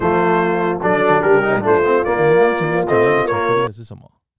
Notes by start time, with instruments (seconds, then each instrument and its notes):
0.00 tuba F3, trombone A3, horn F4, trumpet C5
0.81 tuba F#3, trombone D4, horn A4, trumpet D5
1.21 tuba G3, horn G4, trumpet A#4
1.42 trombone D#4
1.62 tuba A3, trombone D4, horn F4, trumpet C5
1.84 trombone C4
2.04 trombone A#3, tuba A#3, trumpet D5
2.87 tuba A3, trombone C4, trumpet D#5
3.24 tuba A#3, trombone A#3, trumpet C#5